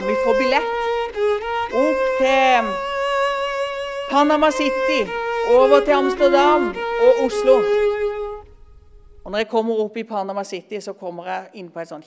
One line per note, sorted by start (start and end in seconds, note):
0.00 0.53 C5
0.53 1.09 A#4
1.14 1.41 G#4
1.41 1.69 A#4
1.70 2.25 C5
2.25 4.49 C#5
4.49 5.05 C5
5.06 5.58 A#4
5.58 5.86 G#4
5.89 6.17 F#4
6.17 6.73 F4
6.74 7.29 A#4
7.29 8.41 G#4